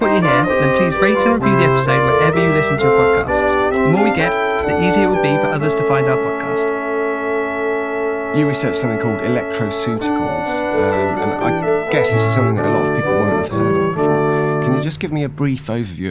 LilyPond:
<<
  \new Staff \with { instrumentName = "trumpet" } { \time 4/4 \tempo 4 = 129 c''8 d''8 dis''4 d''4 c''4 | d''4 e''4 f''4 d''4 | e''8 f''8 g''4 fis''4 g''4 | e''1~ |
e''1~ | e''4. fis''2 e''8 | fis''8 g''8 e''2 d''4~ | d''4 cis''4 d''2 | }
  \new Staff \with { instrumentName = "horn" } { \time 4/4 g'8 b'8 c''4 b'4 g'4 | ais'2 a'4 g'4~ | g'4 a'2 b'4 | a'1~ |
a'1~ | a'2~ a'8 b'4. | a'8 g'8 a'4. g'8 fis'4 | d'4 g'4 fis'2 | }
  \new Staff \with { instrumentName = "trombone" } { \time 4/4 dis'8 f'8 g'4. f'8 e'4 | f'4 g'4 c'4 d'4 | c'8 d'8 e'4 d'2 | cis'1~ |
cis'1~ | cis'4. d'2~ d'8~ | d'4. b8 cis'4 a4 | b8 a8 g4 a2 | }
  \new Staff \with { instrumentName = "tuba" } { \time 4/4 dis'8 d'8 c'4 g4 c4 | ais8 a8 g4 a4 b4 | c'4 cis'4 d'4 g4 | a1~ |
a1~ | a4. d'8 cis'8 b8 a8 g8 | fis8 e8 a4 a,4 d4 | g8 fis8 e4 d2 | }
>>